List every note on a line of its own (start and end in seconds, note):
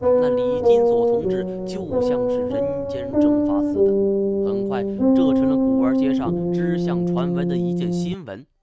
0.01 0.62 B3
0.62 1.22 A#3
1.22 1.85 F#3
1.91 2.49 B3
2.49 3.12 C#4
3.13 3.74 D4
3.74 4.99 G3
4.99 6.24 C4
6.25 8.12 F3